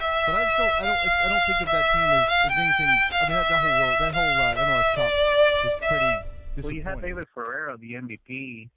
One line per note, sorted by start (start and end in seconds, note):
0.00 0.82 E5
0.82 1.65 F5
1.66 2.28 E5
2.28 2.48 F5
2.48 3.11 G5
3.11 3.29 F5
3.29 4.12 E5
4.13 4.54 F5
4.55 4.96 E5
4.96 5.78 D5
5.81 6.23 E5